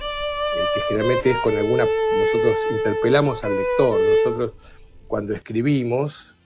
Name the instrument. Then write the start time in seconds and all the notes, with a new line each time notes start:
violin
0.00 D5
0.98 C5
1.23 A#4
1.47 A4
3.43 B4
3.91 A4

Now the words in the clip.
eh, que generalmente es con alguna, nosotros interpelamos al lector, nosotros cuando escribimos